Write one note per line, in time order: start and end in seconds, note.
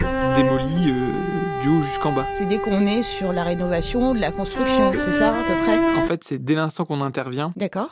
0.02 0.76 C4
0.76 4.55 G4
4.55 4.93 C4
4.95 5.32 D4
5.32 6.08 E4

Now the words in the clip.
démolit euh, du haut jusqu'en bas. C'est dès qu'on est sur la rénovation, de la construction, c'est ça à peu près? En fait, c'est dès l'instant qu'on intervient D'accord.